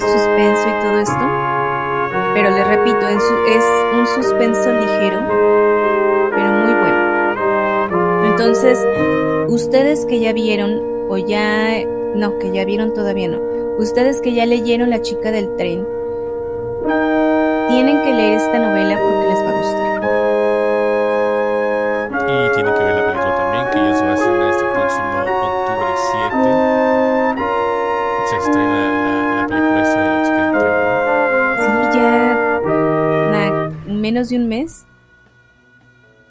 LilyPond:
<<
  \new Staff \with { instrumentName = "trumpet" } { \time 4/4 \tempo 4 = 57 c''4 cis''2 d''4 | dis''4 c''4 ais'4 c''8 d''8 | dis''4 f''2.~ | f''1 |
g''2 ais''4 gis''4~ | gis''4 f''8 fis''8 gis''2 | ais''4 a''4 ais''4 gis''4 | g''4 f''2 dis''4 | }
  \new Staff \with { instrumentName = "horn" } { \time 4/4 gis'2 ais'2~ | ais'4 gis'8 g'8 f'4 g'8 gis'8 | ais'1~ | ais'1~ |
ais'2. c''4~ | c''4 gis'4 cis''2~ | cis''4 c''4 ais'2~ | ais'4 c''4 ais'2 | }
  \new Staff \with { instrumentName = "trombone" } { \time 4/4 dis'4 f'4 fis'4 f'4 | dis'2 d'4 dis'8 f'8 | ais8 c'8 d'2.~ | d'1 |
dis'1~ | dis'4 cis'8 dis'8 f'8 fis'8 gis'8 f'8 | fis'8 f'8 dis'4 f'2 | dis'4. d'16 c'16 d'4 g'4 | }
  \new Staff \with { instrumentName = "tuba" } { \time 4/4 gis4 cis4 fis8 gis8 ais4 | g4 gis2 g8 f8 | g8 dis8 ais2.~ | ais1 |
dis'2 g4 gis4~ | gis4 cis'4. dis'8 f'8 cis'8 | fis'4 c'4 cis'4 d'4 | dis'4 gis4 ais4 dis4 | }
>>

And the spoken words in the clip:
suspenso y todo esto. Pero le repito, es un suspenso ligero, pero muy bueno. Entonces, ustedes que ya vieron, o ya, no, que ya vieron todavía no, ustedes que ya leyeron La chica del tren, tienen que leer esta novela porque les va a gustar. Y tienen que ver la película también, que ya se va a estrenar este próximo octubre 7. Se estrena la, película esta de la chica del tren, ¿no? Sí, ya menos de un mes.